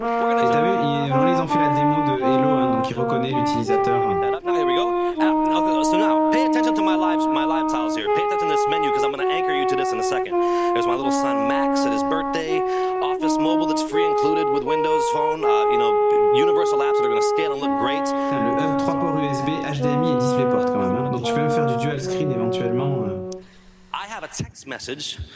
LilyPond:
\new Staff \with { instrumentName = "saxophone" } { \time 4/4 \tempo 4 = 82 ais4. c'8 d'4 c'4 | ais8 d'8 g'4 f'4 dis'4~ | dis'2. gis'4~ | gis'8 fis'4. f'4 cis'4~ |
cis'4 fis'4 dis'4 gis'4 | ais'4 gis'2. | cis'2. b4~ | b4 ais4 fis2 | }